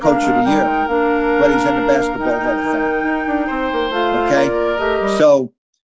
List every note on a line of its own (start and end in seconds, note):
0.00 0.21 A#3
0.00 0.43 D4
0.00 3.46 A#4
0.00 0.44 F5
0.21 0.43 G#3
0.44 0.64 G3
0.44 0.88 D#4
0.44 0.87 G5
0.64 0.86 G#3
0.87 2.17 A#3
0.87 2.18 D4
0.87 2.18 F5
2.17 2.61 D#4
2.17 3.91 D#4
2.17 3.93 G5
2.63 3.03 D#3
3.03 3.25 D#4
3.27 3.48 D4
3.46 3.71 C4
3.46 4.33 C5
3.72 3.89 A#3
3.89 4.33 A3
3.89 4.77 F4
3.89 4.34 F5
4.34 4.78 A#3
4.34 5.21 A#4
4.34 4.77 D5
4.77 5.00 A3
4.77 5.21 G4
4.77 5.21 D#5
5.00 5.21 G3